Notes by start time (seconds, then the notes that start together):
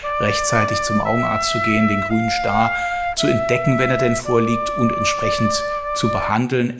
0.02 D5
1.04 E5
2.10 F5
3.17 E5
4.24 D5